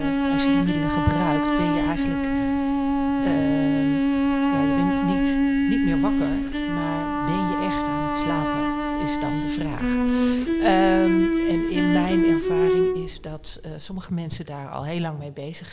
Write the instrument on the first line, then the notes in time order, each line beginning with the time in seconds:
viola
0.00 C#4
0.66 D4
1.94 C#4
6.52 D4
9.79 B3
10.46 E4
11.74 D4
12.09 E4
12.42 F#4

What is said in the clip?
als je die middelen gebruikt, ben je eigenlijk, ehm, ja, je bent niet, niet meer wakker, maar ben je echt aan het slapen? Is dan de vraag. Um, en in mijn ervaring is dat sommige mensen daar al heel lang mee bezig